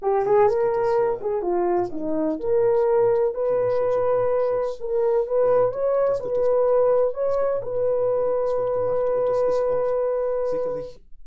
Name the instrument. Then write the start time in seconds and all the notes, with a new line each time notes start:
horn
0.02 G4
0.25 G#4
0.48 A#4
1.21 G#4
1.42 F4
1.92 D#4
2.39 A#4
3.34 B4
4.80 A#4
5.26 B4
5.71 C#5
6.20 B4
7.14 C#5
7.62 B4